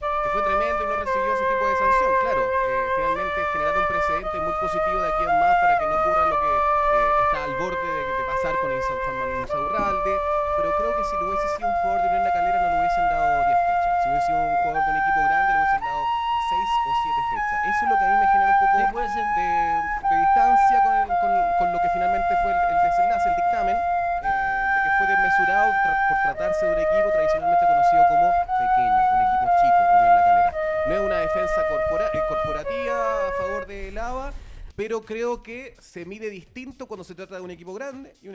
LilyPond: \new Staff \with { instrumentName = "flute" } { \time 4/4 \tempo 4 = 57 d''4 c''2 d''4 | dis''4 f''8 dis''8 d''4 c''4~ | c''4 d''2 f''4~ | f''2 g''4 ais''4~ |
ais''8 gis''8 g''4 gis''4 g''4 | f''2. g''4~ | g''4 dis''4 f''4 fis''4 | f''4 dis''2 cis''4 | }